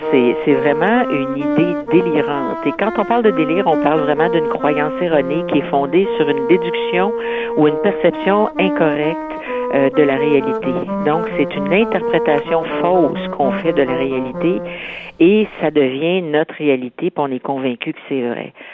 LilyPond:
\new Staff \with { instrumentName = "bassoon" } { \time 4/4 \tempo 4 = 130 dis4 ais4 c'4 d'4 | ais4 e'4 f'4 c'4 | d'8 c'8 ais4 c'4 f4~ | f4 ais2.~ |
ais8 dis4 dis'4 d'4 dis'8~ | dis'8 b4 c'8 ais8 a8 f8 g8 | a8 f8 g8 a8 ais4 e8 d8 | e8 fis8 g8 f8 e8 c8 f4 | }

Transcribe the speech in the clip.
C'est, vraiment une idée délirante. Et quand on parle de délire, on parle vraiment d'une croyance erronée qui est fondée sur une déduction ou une perception incorrecte euh, de la réalité. Donc, c'est une interprétation fausse qu'on fait de la réalité et ça devient notre réalité, puis on est convaincu que c'est vrai.